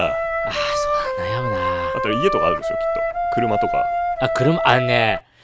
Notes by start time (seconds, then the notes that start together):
0.00 E5
0.54 D5
1.04 C5
2.07 D5
2.61 E5
3.12 F5
4.15 E5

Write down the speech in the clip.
ら。ああそうだ悩むな。あと家とかあるでしょきっと。車とか。あ、車、あのね、